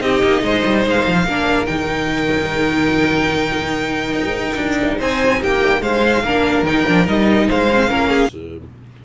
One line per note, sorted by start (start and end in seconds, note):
0.00 0.21 C4
0.00 1.24 D#4
0.00 0.43 G4
0.00 0.84 D#5
0.23 0.42 A#3
0.42 0.63 G#3
0.42 1.26 C5
0.65 0.86 G3
0.86 1.06 G#3
0.86 1.66 F5
1.07 1.25 F3
1.25 1.67 A#3
1.25 1.66 D4
1.25 4.98 A#4
1.66 4.12 D#3
1.66 6.21 D#4
1.66 4.97 G5
4.12 4.54 D#4
4.55 4.96 D4
4.98 5.42 C4
4.98 5.39 C5
4.98 5.42 G#5
5.40 5.81 A#3
5.40 5.81 G4
5.40 5.82 G5
5.81 6.23 G#3
5.81 6.23 C5
5.81 6.65 F5
6.23 6.62 A#3
6.23 6.66 D4
6.23 7.47 A#4
6.62 6.83 D#3
6.62 6.86 D#4
6.62 7.07 G5
6.86 7.07 F3
6.86 7.06 D4
7.06 7.48 G3
7.06 7.68 D#4
7.06 7.49 D#5
7.48 7.89 G#3
7.48 7.89 C5
7.48 8.29 F5
7.71 7.85 C4
7.71 7.75 C#4
7.88 8.29 A#3
7.88 8.29 C#4
7.88 8.09 A#4
8.09 8.29 G#4